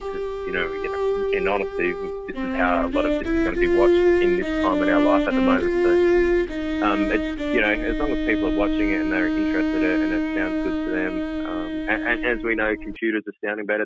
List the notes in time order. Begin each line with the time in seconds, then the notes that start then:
0.01 G4
2.34 C4
2.92 D4
3.24 E4
3.54 F4
4.41 D#4
4.70 D4
5.29 C4
5.59 F4
6.48 D#4
7.37 D4
7.62 D#4